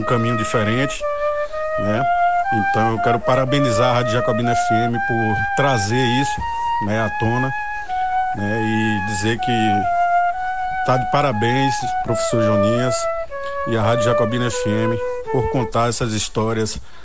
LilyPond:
\new Staff \with { instrumentName = "flute" } { \time 4/4 \tempo 4 = 122 dis''2 d''4 dis''4 | f''4 g''4 f''8 dis''8 d''4 | dis''4 f''4 g''2 | gis''4 ais''4 gis''2 |
fis''4 gis''2 fis''4 | f''4 fis''2 gis''4 | fis''8 e''8 d''4 e''4 cis''4 | d''4 cis''8 b'4. a'4 | }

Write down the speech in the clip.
um caminho diferente, né? Então eu quero parabenizar a Rádio Jacobina FM por trazer isso, né, à tona, né? E dizer que Tá de parabéns, professor Joninhas e a Rádio Jacobina FM por contar essas histórias.